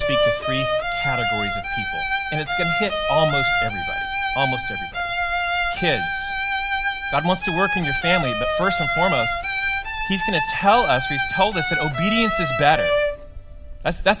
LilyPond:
\new Staff \with { instrumentName = "violin" } { \time 4/4 \tempo 4 = 146 d''4 dis''4 f''2 | g''2 f''4 dis''4 | f''4 g''2. | f''2 g''2~ |
g''2 gis''4 g''8 f''8 | dis''4 f''2 g''4 | a''2 g''2 | fis''4 e''2 d''4 | }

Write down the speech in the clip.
speak to three categories of people, and it's going to hit almost everybody. Almost everybody. Kids. God wants to work in your family, but first and foremost, He's going to tell us, or He's told us, that obedience is better. That's, that's